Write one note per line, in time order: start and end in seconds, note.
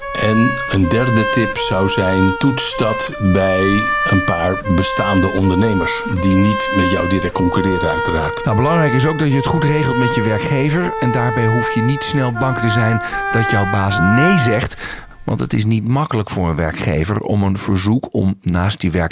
0.00 0.77 C#5
0.82 1.56 C5
1.56 2.71 A#4
2.71 3.09 C5
3.10 4.63 D5
4.63 5.40 C5
5.42 6.16 A#4
6.16 7.31 C5
7.33 8.48 A#4
8.49 9.26 A4
9.29 10.81 A#4
10.81 12.33 A4
12.33 13.10 F4
13.10 13.87 G4
13.88 14.65 F4